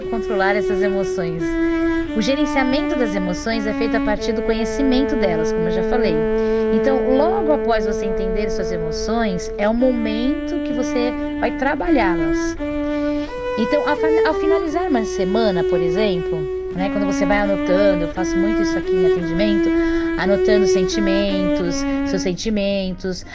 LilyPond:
\new Staff \with { instrumentName = "viola" } { \time 4/4 \tempo 4 = 86 fis'2 e'4 d'4~ | d'4 cis'4 a2~ | a1~ | a2 d'2~ |
d'4 e'4 d'4 b'4 | a'8 g'8 fis'2. | cis'4 d'4 e'4 fis'8 e'8~ | e'4 fis'4 e'8 d'8 cis'4 | }